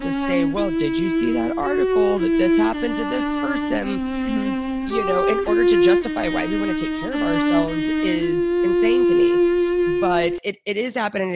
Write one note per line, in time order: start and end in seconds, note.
0.00 0.54 C#4
0.57 1.63 E4
1.63 2.17 F#4
2.18 2.72 E4
2.72 3.82 D4
3.82 4.90 C4
4.90 5.44 G4
5.47 6.01 F4
6.01 7.10 D#4
7.12 7.66 D4
7.67 8.20 D#4
8.20 10.38 F4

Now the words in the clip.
to say, "Well, did you see that article that this happened to this person?" You know, in order to justify why we want to take care of ourselves is insane to me. But it, it is happening.